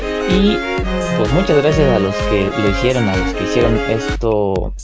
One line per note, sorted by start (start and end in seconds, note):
0.00 0.42 C4
0.00 0.43 D#4
0.00 0.61 G#4
0.00 0.20 D#5
0.20 0.41 F#5
0.44 0.83 C#4
0.44 0.62 F4
0.44 0.83 F5
0.61 0.83 F#4
0.61 0.82 A#4
0.83 1.03 F#3
0.83 1.65 G#4
0.83 1.27 C5
0.83 1.25 D#5
1.03 1.24 F3
1.27 1.44 D#3
1.27 2.10 C#5
1.27 1.46 F5
1.44 1.64 C#3
1.44 1.66 F#5
1.65 2.05 F#3
1.65 2.07 A#4
1.65 2.49 D#5
2.05 2.47 G#3
2.05 2.91 G#4
2.05 2.51 C5
2.50 2.91 C#4
2.50 2.71 C#5
2.50 2.91 F5
2.73 2.93 C5
2.91 3.32 A#3
2.91 3.34 C#4
2.91 3.33 A#4
2.91 3.33 F#5
3.32 3.74 C4
3.32 3.74 D#4
3.32 4.15 G#4
3.32 3.75 D#5
3.74 3.95 C#4
3.74 4.15 C#4
3.74 3.96 F5
3.98 4.15 D#4
3.98 4.15 F#5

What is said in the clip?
y pues muchas gracias a los que lo hicieron, a los que hicieron esto